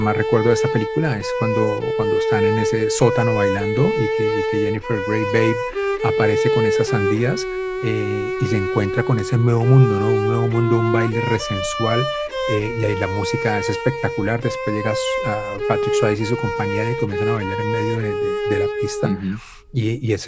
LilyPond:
\new Staff \with { instrumentName = "violin" } { \time 4/4 \tempo 4 = 100 a'2 b'4 a'4~ | a'4 b'4 a'2 | b'4. g'8 a'4. g'8 | fis'1 |
g'4. f'4 ais'8 d''4~ | d''8 c''8 ais'2. | c''2 gis'4 ais'4~ | ais'8 gis'8 ais'4 gis'2 | }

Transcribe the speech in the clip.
más recuerdo de esta película es cuando, cuando están en ese sótano bailando y que, y que Jennifer Grey Babe aparece con esas sandías eh, y se encuentra con ese nuevo mundo, ¿no? Un nuevo mundo, un baile resensual eh, y ahí la música es espectacular. Después llegas a Patrick Swayze y su compañía y comienzan a bailar en medio de, de, de la pista. Uh -huh. y, y, es